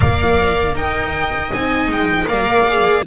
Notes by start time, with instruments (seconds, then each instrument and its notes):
0.00 double bass A#3, viola A#4 D5, violin F5
0.75 double bass D#4, viola D#5, violin G5
1.52 double bass C4, viola D#4, violin G#5
1.87 double bass G#3, violin G5
2.26 double bass A#3, viola A#4 D5, violin F5
2.68 viola G#4